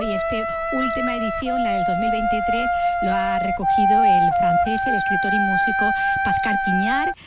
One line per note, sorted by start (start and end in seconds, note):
0.00 1.43 E5
1.44 3.59 F5
3.60 4.31 G5
4.31 4.64 F5
4.64 7.14 G5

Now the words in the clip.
Y esta última edición, la del 2023, lo ha recogido el francés, el escritor y músico Pascal Quiñar,